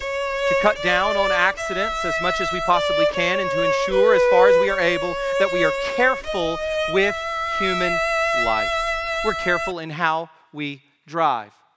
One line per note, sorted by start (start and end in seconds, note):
0.00 0.75 C#5
0.75 1.53 D5
1.56 2.72 E5
2.72 3.11 D5
3.13 3.90 C#5
3.90 4.67 B4
4.67 6.23 C#5
6.23 7.01 D#5
7.01 9.72 E5